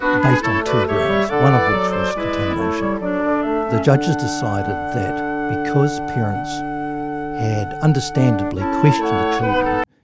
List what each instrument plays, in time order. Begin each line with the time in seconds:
0.00 bassoon B3, clarinet D4, oboe F#4, flute B4
0.22 oboe G#4
0.41 bassoon A3, clarinet E4, oboe A4, flute C#5
0.64 clarinet F#4, oboe B4, flute D5
0.87 clarinet G4, oboe C#5, flute E5
1.07 bassoon G3
1.27 bassoon D3, clarinet A4, oboe D5, flute F#5
1.51 bassoon E3
1.70 bassoon F#3, flute D5
1.91 oboe C5
2.14 bassoon G#3, clarinet E4, oboe B4
2.56 bassoon A3, oboe A4, flute C#5
2.79 bassoon G3
3.00 bassoon F#3, clarinet D4, flute D5
3.24 bassoon D3
3.42 bassoon A3, flute E5
3.66 clarinet C#4
3.85 bassoon D3, clarinet D4, flute F#5
8.12 bassoon D4
8.55 bassoon C#4, clarinet E4, flute A5
8.96 bassoon A3, oboe C#5, flute F#5
9.41 bassoon B3, clarinet D#4, oboe B4
9.64 oboe A4